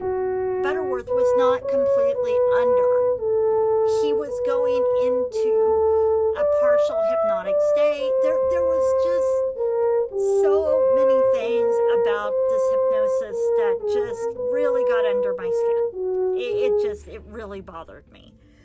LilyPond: \new Staff \with { instrumentName = "horn" } { \time 4/4 \tempo 4 = 113 fis'2 b'4 cis''4 | b'2 a'2 | b'2 a'2 | d''4 e''4 d''4 c''4~ |
c''2 ais'4 g'4 | c''4. ais'4. c''4~ | c''4 ais'4 gis'8 ais'8 b'4~ | b'4 ais'4 fis'4 gis'4 | }